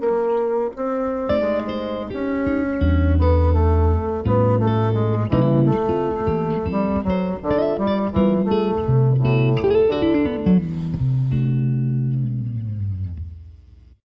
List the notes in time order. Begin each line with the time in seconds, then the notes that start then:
0.00 A#3
0.75 C4
1.40 G#3
2.12 C#4
3.18 B3
3.53 A3
4.26 B3
4.59 A3
4.93 G#3
5.28 E3
5.65 A3
6.71 G3
7.03 F#3
7.42 D3
7.77 G3
8.12 E3
8.44 A3
9.18 A2
9.87 D3